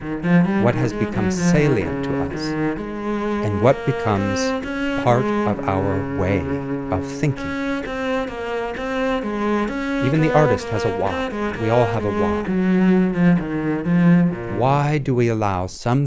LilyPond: \new Staff \with { instrumentName = "cello" } { \time 4/4 \tempo 4 = 130 dis8 f8 g8 dis8 gis8 fis8 f8 dis8 | cis4 dis4 gis2 | ais4 c'4 cis'4 gis4 | cis1 |
cis'4 c'4 ais4 c'4 | gis4 cis'4 b4 ais4 | c'8 gis8 ais4 gis4 fis4~ | fis8 f8 dis4 f4 ais,4 | }